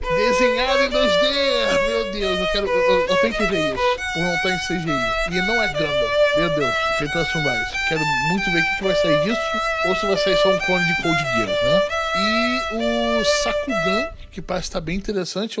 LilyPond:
\new Staff \with { instrumentName = "violin" } { \time 4/4 \tempo 4 = 136 b'4. cis''8 d''4 cis''4~ | cis''4 dis''4 b'4 cis''8 dis''16 e''16 | dis''8 b'8 fis''2 e''4 | fis''4 d''2 e''4 |
fis''4. g''8 a''4 g''4 | d''4 e''2 d''4 | g''4 f''8 e''8 d''4 e''4~ | e''4 d''2 e''4 | }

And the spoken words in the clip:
Desenhado em 2D. Meu Deus, eu quero. Eu, eu tenho que ver isso. Por não estar em CGI. E não é Gundam. Meu Deus, feito pela Sunrise. Quero muito ver o que, que vai sair disso. Ou se vai sair só um clone de Code Geass, né? E o Sakugan, que parece estar bem interessante.